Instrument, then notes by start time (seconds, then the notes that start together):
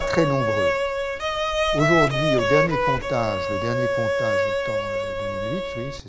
violin
0.00 C#5
1.19 D#5
1.79 E5
2.10 D#5
2.38 C#5
2.69 B4
3.01 C#5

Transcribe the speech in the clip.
très nombreux. Aujourd'hui, au dernier comptage, le dernier comptage étant 2008, euh, oui, c'est